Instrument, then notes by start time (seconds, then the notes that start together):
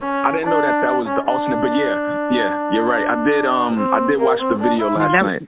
trombone
0.00 C#4
0.45 D4
1.04 C#4
1.25 D4
3.75 C4
4.17 A#3
4.37 C4
4.59 D4
4.78 E4
4.99 F4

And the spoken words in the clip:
I didn't know that that was the alternate. But yeah, yeah, you're right. I did. Um, I did watch the video last that night.